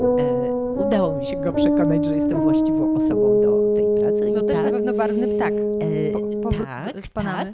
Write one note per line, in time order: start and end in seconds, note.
0.00 0.75 B3
0.75 1.53 C#4
1.53 2.31 D4
2.33 3.09 D#4
3.09 6.60 G#3